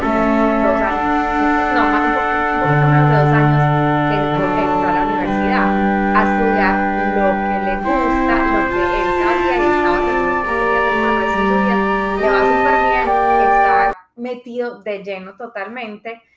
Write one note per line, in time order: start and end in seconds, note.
0.00 0.89 A3
0.00 0.87 C#4
0.00 5.22 A4
0.00 0.88 E5
0.88 2.63 D4
0.88 7.84 D4
0.88 4.36 F#5
2.64 4.35 D3
4.35 5.22 F#3
4.35 5.23 A5
5.23 7.84 G3
5.23 7.84 B4
5.23 8.70 G5
7.84 8.71 C4
7.84 8.69 E4
7.84 9.58 C5
8.69 10.43 F4
8.69 9.15 F4
8.69 10.44 A5
9.16 9.58 E4
9.58 10.01 D4
9.58 12.16 D5
10.03 10.46 C4
10.45 10.90 A#3
10.45 13.93 G4
10.45 12.19 A#5
10.90 11.31 A3
11.31 12.18 G3
12.16 13.03 C4
12.16 13.03 D#5
12.16 13.05 A5
13.03 13.90 A#3
13.03 13.93 D5
13.03 13.92 G5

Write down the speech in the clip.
como dos años, no, un, un poquito menos de dos años que entró a la universidad a estudiar lo que le gusta, lo que él sabía y estaba seguro que quería hacer por el resto de su vida, le va súper bien, está metido de lleno totalmente.